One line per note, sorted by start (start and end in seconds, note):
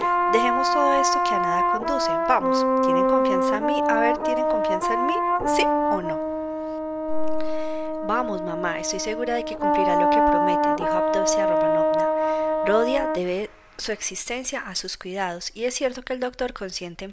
0.00 1.80 F4
1.81 2.39 E4
2.39 3.59 C4
3.59 4.19 D4
4.20 4.80 D#4
4.81 5.41 F4
5.42 6.01 D4
6.01 9.59 D#4
9.59 10.79 D4
10.81 13.21 D#4